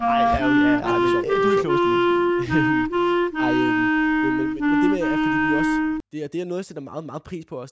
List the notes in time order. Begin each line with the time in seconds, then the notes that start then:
0.00 A#3
0.39 D4
0.83 F4
1.25 G4
1.65 F4
2.46 D#4
2.89 F4
3.32 D#4
4.56 D4
4.97 D#4